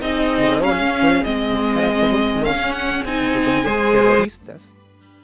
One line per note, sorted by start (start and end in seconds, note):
0.00 0.60 C4
0.00 0.61 D#4
0.00 3.65 G#4
0.00 0.61 D#5
0.60 1.21 C#4
0.60 1.23 C#4
0.60 1.23 F5
1.23 2.45 G#3
1.23 2.43 C4
1.23 2.44 D#5
2.43 3.04 C#4
2.43 2.72 F5
2.72 3.02 F#5
3.04 3.65 C4
3.04 3.65 D#4
3.04 4.25 G#5
3.65 4.25 G#3
3.65 4.25 G#4
3.65 4.25 C5